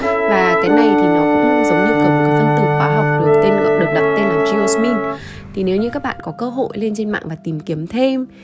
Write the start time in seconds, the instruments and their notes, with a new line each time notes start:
0.00 tuba C#4, trombone E4, horn A4, trumpet E5
0.63 tuba D4, trombone D4, trumpet F#5
1.93 tuba D3
3.22 tuba A3, trumpet E5
3.91 trombone C#4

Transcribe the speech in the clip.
Và cái này thì nó cũng giống như kiểu một cái phân tử hóa học được tên được đặt tên là geosmin. Thì nếu như các bạn có cơ hội lên trên mạng và tìm kiếm thêm